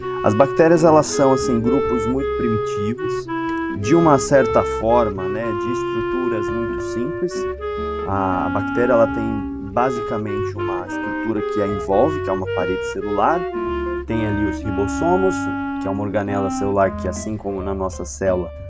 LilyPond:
\new Staff \with { instrumentName = "clarinet" } { \time 4/4 \tempo 4 = 111 fis'2 gis'4 a'4 | gis'4. fis'8 e'4 gis'4 | a'4 gis'8 fis'8 f'2~ | f'4. fis'8 gis'4 cis'4~ |
cis'2 gis'4 fis'8 f'8 | dis'4 gis'4 fis'4 ais'4 | gis'8 fis'8 f'4 dis'4 cis'4~ | cis'2 c'4 gis4 | }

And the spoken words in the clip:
As bactérias elas são assim grupos muito primitivos, de uma certa forma, né, de estruturas muito simples. A, bactéria ela tem basicamente uma estrutura que a envolve, que é uma parede celular. Tem ali os ribossomos, que é uma organela celular que, assim como na nossa célula,